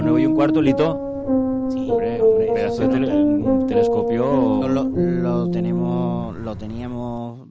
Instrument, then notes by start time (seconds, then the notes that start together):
tuba
0.00 D#4
0.64 C#4
1.26 C4
1.88 A#3
2.18 A3
2.47 A#3
2.80 C4
3.09 D4
3.44 C4
3.71 A#3
4.30 C4
4.95 F3